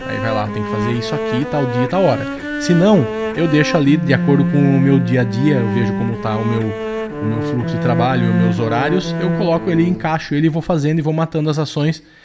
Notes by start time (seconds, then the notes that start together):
0.00 C4
0.46 G#3
0.94 A3
1.42 B3
1.91 C#4
2.41 D4
2.87 A3
3.35 C4
3.84 F3
5.17 G3
6.13 G#3
6.62 A3
7.10 D3
7.62 E3
8.09 F3
8.56 D3
9.02 E3
9.54 A2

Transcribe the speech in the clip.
Aí vai lá, tem que fazer isso aqui, tal dia, tal hora. Se não, eu deixo ali de acordo com o meu dia a dia, eu vejo como está o meu, o meu fluxo de trabalho, os meus horários, eu coloco ele, encaixo ele, vou fazendo e vou matando as ações